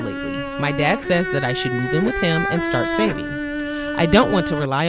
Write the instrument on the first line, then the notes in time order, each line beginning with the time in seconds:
cello
0.00 C#4
1.03 F#4
2.08 G4
2.55 E4
3.11 D4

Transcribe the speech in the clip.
lately. My dad says that I should move in with him and start saving. I don't want to rely